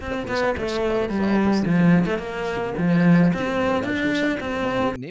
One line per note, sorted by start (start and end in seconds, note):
0.01 0.27 C4
0.27 0.55 B3
0.57 1.09 A3
1.09 1.64 G3
1.65 2.05 F3
2.05 2.18 A3
2.18 2.73 A#3
2.77 3.32 F3
3.33 3.83 C4
3.83 4.38 D4
4.40 4.95 C4